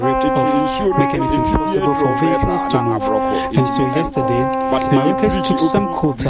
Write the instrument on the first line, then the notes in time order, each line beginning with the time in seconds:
saxophone
0.00 C4
0.87 C#4
1.16 D#4
1.77 C#4
2.95 C4
3.52 C#4
4.10 C4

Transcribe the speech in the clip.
ripped off, nsuo no making it impossible for vehicles to move. aborɔkɔ And so yesterday, But ɛyɛ Maracas bridge, took some open quota